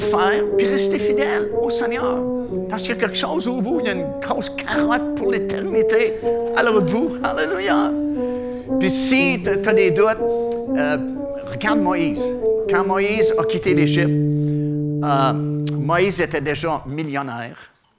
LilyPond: \new Staff \with { instrumentName = "tuba" } { \time 4/4 \tempo 4 = 121 gis4 g4 gis4 ais4 | b4 fis2~ fis8 b8 | cis'4. d'4 g4 a8~ | a8 ais4 b4 cis'4 d'8~ |
d'8 b4 c'4 f8 g8 a8~ | a8 ais4 c'4 cis'4 d'8~ | d'8 b8 a8 g4 a4 d8~ | d1 | }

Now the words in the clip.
faire, puis rester fidèle au Seigneur. Parce qu'il y a quelque chose au bout, il y a une grosse carotte pour l'éternité à l'autre bout. Alléluia. Puis si tu as des doutes, euh, regarde Moïse. Quand Moïse a quitté l'Égypte, euh, Moïse était déjà millionnaire.